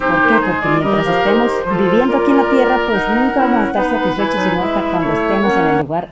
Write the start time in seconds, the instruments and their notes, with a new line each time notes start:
0.00 bassoon C4, clarinet D#4, oboe G4, flute C5
0.22 bassoon A#3
0.41 bassoon G#3, oboe G#4
0.61 clarinet F4, flute D5
0.80 bassoon G3, clarinet G4, oboe A#4, flute D#5
1.04 bassoon F3, flute F5
1.23 bassoon D#3, flute C5
1.64 bassoon F3, clarinet F4, oboe A4
2.06 bassoon A#3, oboe A#4, flute D5
2.90 clarinet D#4, bassoon D#4, flute F#5
3.35 bassoon C#4, clarinet E4
3.74 bassoon B3, clarinet D#4, oboe B4
4.16 bassoon E3, clarinet E4, flute G#5
4.35 bassoon F#3, clarinet D#4
4.58 bassoon G#3, clarinet E4, flute E5
5.00 bassoon A3, oboe C#5
5.41 bassoon A#3, clarinet C#4, flute F#5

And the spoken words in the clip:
por qué? Porque mientras estemos viviendo aquí en la tierra, pues nunca vamos a estar satisfechos, sino hasta cuando estemos en el lugar